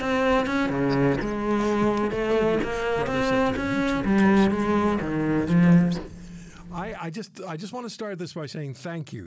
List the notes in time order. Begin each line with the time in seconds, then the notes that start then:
0.00 C4
0.46 C#4
0.69 C#3
1.21 G#3
2.11 A3
2.63 A#3
3.06 C4
3.56 C#4
4.04 G3
4.51 G#3
5.00 D#3
5.47 F3